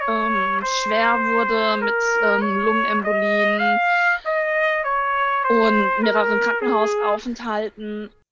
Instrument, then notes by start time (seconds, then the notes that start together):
trumpet
0.00 C#5
0.62 C5
1.81 A#4
2.41 C#5
3.03 D#5
3.58 F5
4.24 D#5
4.84 C#5
5.44 C5
6.03 A#4
6.61 G#4